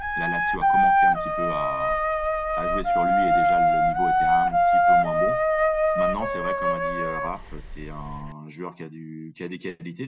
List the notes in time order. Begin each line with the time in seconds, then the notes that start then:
0.00 G#5
0.60 G5
1.14 D#5
2.83 F5
3.93 F#5
4.51 F5
5.04 D#5
6.20 C#5